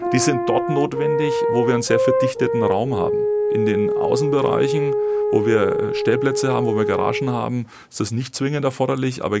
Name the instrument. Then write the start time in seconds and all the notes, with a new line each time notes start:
horn
0.00 F4
0.92 A#4
1.87 C5
2.35 A#4
2.83 G#4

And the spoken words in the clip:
Die sind dort notwendig, wo wir einen sehr verdichteten Raum haben in den Außenbereichen, wo wir äh, Stellplätze haben, wo wir Garagen haben, ist das nicht zwingend erforderlich, aber